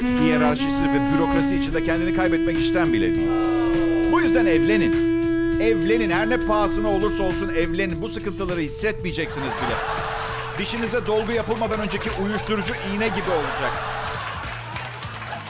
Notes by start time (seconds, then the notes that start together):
0.00 B3
0.57 C#4
1.71 E4
8.50 A4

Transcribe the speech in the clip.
hiyerarşisi ve bürokrasi içinde kendini kaybetmek işten bile değil. Bu yüzden evlenin. Evlenin her ne pahasına olursa olsun evlenin. Bu sıkıntıları hissetmeyeceksiniz bile. Dişinize dolgu yapılmadan önceki uyuşturucu iğne gibi olacak.